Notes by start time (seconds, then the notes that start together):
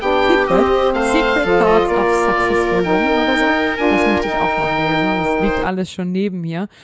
0.00 B3 D4 G4 G5
0.46 C4 D#5
0.93 A3 C5 F5
1.42 F3 F4 A4
1.65 D#5
1.87 A#3 A#4 D5
2.35 A#2
2.82 D#3 D#4 G5
3.29 D#4
3.76 D4 F4 G#5
4.22 D#4 G5
5.22 D#3
5.42 C5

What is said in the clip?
Secret, Secret Thoughts of Successful Woman oder so. Das möchte ich auch noch lesen. Das liegt alles schon neben mir.